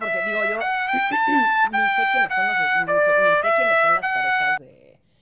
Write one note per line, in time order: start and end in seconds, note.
0.00 0.57 E5
0.59 0.88 F#5
0.88 1.11 G5
1.11 1.69 A5
1.72 2.29 G5
2.29 2.86 F#5
2.87 3.42 D5
3.42 3.99 E5
4.02 4.58 F#5